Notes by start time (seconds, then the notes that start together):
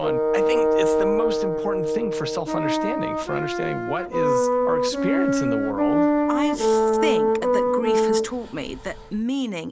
0.00 D#3
2.45 D#4
3.26 F4
4.11 B3
4.91 C#4
5.75 D4
6.58 A3
7.39 B3
7.81 A3